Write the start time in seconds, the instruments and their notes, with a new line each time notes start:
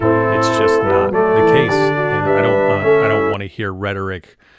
0.00 tuba A2, trombone C4, horn E4, trumpet A4
0.56 tuba A3
0.84 tuba G3, trombone B3
1.10 tuba F#3, trombone A3, horn A4, trumpet D5
1.38 tuba E3
1.67 tuba D3, trombone D4, horn G4
1.96 horn F#4
2.23 tuba G3, horn B4, trumpet E5
2.81 tuba A3, trombone C#4, horn A4
3.10 horn E4